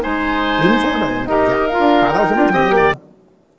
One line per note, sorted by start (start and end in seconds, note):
0.00 1.24 G#3
0.00 1.26 D#4
0.00 1.28 C5
0.00 1.26 G#5
1.24 1.77 D#4
1.24 1.69 G4
1.24 2.53 A#4
1.24 1.67 D#5
1.67 2.09 F4
1.67 2.09 F5
1.78 2.10 D4
2.09 2.30 D#4
2.09 2.32 D#4
2.09 2.93 G5
2.33 2.52 D4
2.33 2.52 F4
2.52 2.70 C4
2.52 2.94 G4
2.52 2.74 D#5
2.70 2.91 A#3
2.76 2.94 D5